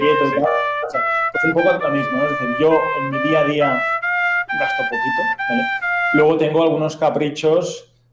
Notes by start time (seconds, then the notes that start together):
0.00 C5
0.44 D5
0.93 E5
1.33 F5
1.57 G5
1.79 D5
2.69 C5
3.11 D5
3.59 E5
4.01 F5
4.48 G5
4.92 A5
5.38 G5
5.81 F5